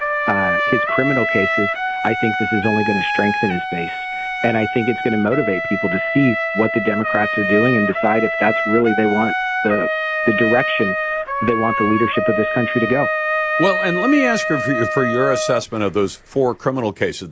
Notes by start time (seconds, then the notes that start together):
0.00 D5
0.86 E5
1.75 F#5
2.63 G#5
3.50 F#5
5.31 E5
7.03 D#5
7.94 E5
8.84 F#5
9.69 D#5
11.27 C#5
12.12 D#5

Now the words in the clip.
uh, his criminal cases. I think this is only going to strengthen his base, and I think it's going to motivate people to see what the Democrats are doing and decide if that's really they want the the direction they want the leadership of this country to go. Well, and let me ask you for, for your assessment of those four criminal cases,